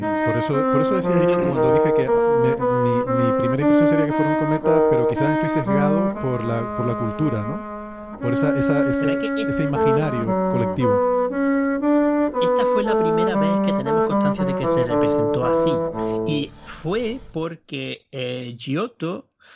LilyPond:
\new Staff \with { instrumentName = "bassoon" } { \time 4/4 \tempo 4 = 117 dis'4 c'4 f4 dis4 | ais4 b4 c'4 d'4 | dis'4 dis4 dis'4 g4 | gis1 |
cis'2. a8 gis8 | fis4 b4 cis'4 d'4 | b4 a4 g4 a8 g8 | fis8 e8 d4 e4 a,4 | }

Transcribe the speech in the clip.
Hmm. Por, eso, por eso decía yo cuando dije que ah, mi, mi, primera impresión sería que fuera un cometa, pero quizás estoy sesgado por la, por la cultura, ¿no? Por esa, esa, ese imaginario colectivo esta fue la primera vez que tenemos constancia de que se representó así. Y fue porque eh, Giotto,